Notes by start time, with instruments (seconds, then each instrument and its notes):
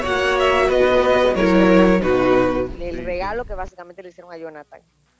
0.00 cello A#3, viola F#4, violin C#5 F#5
0.38 violin E5
0.68 cello B3, violin B4 D#5
1.35 cello F#3, viola E4, violin A#4 C#5
2.00 cello B2, viola D#4, violin F#4 B4